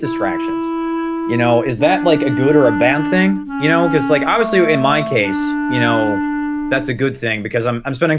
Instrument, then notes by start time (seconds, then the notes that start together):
clarinet
0.00 E4
1.77 D4
3.45 C#4
4.35 A3
5.19 D4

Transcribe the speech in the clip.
distractions, you know, is that like a good or a bad thing? You know, because like obviously in my case, you know, that's a good thing because I'm I'm spending